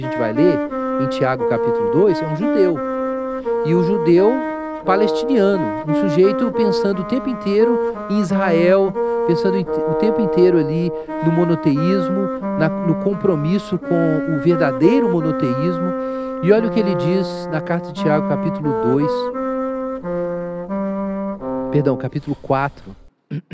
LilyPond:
\new Staff \with { instrumentName = "bassoon" } { \time 4/4 \tempo 4 = 87 dis'8 d'8 c'4 ais4 dis'8 d'8 | c'4 ais4 dis'4 dis4 | dis'8 d'8 c'8 ais8 gis4 ais8 gis8 | g4 ais4 dis2 |
dis'4 c'4 g4 gis4 | cis'4 c'8 ais8 c'2 | f2 g4 a8 b8 | c'4 f4 g4 c4 | }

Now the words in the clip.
a gente vai ler, em Tiago capítulo 2, é um judeu. E o judeu palestiniano, um sujeito pensando o tempo inteiro em Israel, pensando o tempo inteiro ali no monoteísmo, na, no compromisso com o verdadeiro monoteísmo. E olha o que ele diz na carta de Tiago, capítulo 2. Perdão, capítulo 4.